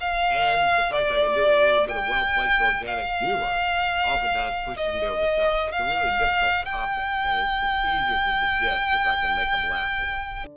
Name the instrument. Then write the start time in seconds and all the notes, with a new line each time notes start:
violin
0.00 F5
0.92 D5
1.88 G5
2.87 F5
4.76 D#5
5.71 F5
6.65 G5